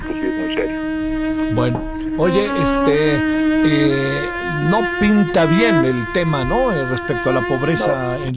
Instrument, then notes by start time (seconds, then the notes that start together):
cello
0.01 D#4
2.21 C4
2.45 C#4
2.94 D#4
3.89 F4
5.37 E4
5.84 F4